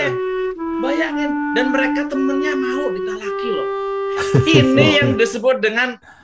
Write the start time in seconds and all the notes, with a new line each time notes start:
0.00 F#4
0.55 E4
1.08 D4
2.11 F#4
3.21 G4